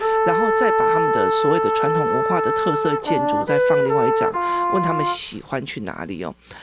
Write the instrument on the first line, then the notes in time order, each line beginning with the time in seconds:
trombone
0.00 A4
3.05 D4
3.47 B4
3.89 A4
4.33 F4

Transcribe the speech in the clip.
然后再把他们的所谓的传统文化的特色建筑再放另外一张，问他们喜欢去哪里哦，